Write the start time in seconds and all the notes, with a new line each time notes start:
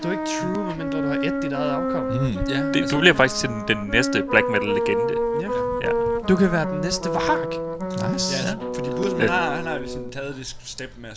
0.00 D#4
0.77 C#4
1.52 C4
2.33 C#4
3.12 G#3
3.86 C#4
4.27 B3
4.65 A#3
5.45 B3
5.82 A#3
6.22 G#3
6.61 F#3
7.00 E3
7.78 F#3
8.56 B2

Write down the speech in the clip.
Du er ikke true, medmindre du har et dit eget afkom. Mm. Ja, Det, du bliver faktisk den, den næste black metal legende. Ja. Ja. Du kan være den næste vark. Nice. Ja, altså, fordi Bursum, han har, han har jo ligesom taget det step med at